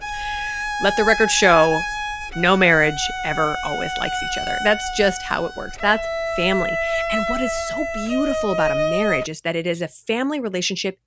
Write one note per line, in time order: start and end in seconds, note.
0.00 2.31 G#5
2.31 5.77 F#5
5.79 8.09 E5
8.09 9.24 D#5